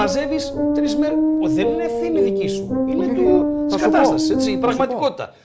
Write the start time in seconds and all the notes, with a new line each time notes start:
0.00 C#4
0.56 D4
1.07 D#4
1.61 A#3
2.13 G3
2.69 C4
3.24 D4
3.77 D#4
4.32 C4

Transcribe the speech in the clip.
μαζεύεις τρεις μέρε. Δεν είναι ευθύνη δική σου. Είναι Όχι, του όχι, της θα σου πω. κατάστασης. Η Θα σου πραγματικότητα.